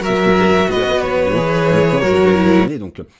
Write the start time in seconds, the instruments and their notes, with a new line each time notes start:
0.00 cello F#3, viola F#4, violin A#4 E5
0.67 cello B3, violin B4 D#5
1.01 violin C#5
1.32 cello E3, viola G#4
2.01 cello F#3, viola F#4, violin A#4
2.34 viola E4